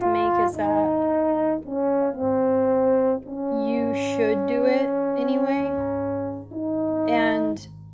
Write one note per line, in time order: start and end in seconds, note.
0.00 0.53 F4
0.53 1.61 D#4
1.65 2.13 C#4
2.13 3.21 C4
3.25 6.49 C#4
6.51 7.58 D#4